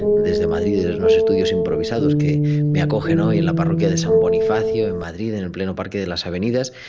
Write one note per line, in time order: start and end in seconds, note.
0.00 1.00 G#3
1.00 1.97 A3
1.97 2.99 D3
3.04 4.05 E3
4.05 5.04 A3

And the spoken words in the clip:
desde Madrid, desde los estudios improvisados que me acogen hoy en la parroquia de San Bonifacio, en Madrid, en el pleno Parque de las Avenidas,